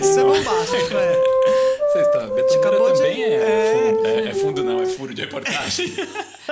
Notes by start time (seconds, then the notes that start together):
0.00 G4
0.47 A4
0.67 B4
0.91 C5
1.79 D5
2.27 C5
3.15 A4
4.31 G4
4.52 F#4